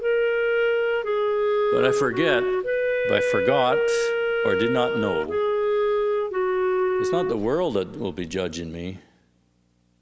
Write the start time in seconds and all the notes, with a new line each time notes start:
0.00 A#4
1.03 G#4
2.10 F#4
2.63 B4
3.68 A#4
5.28 G#4
6.30 F#4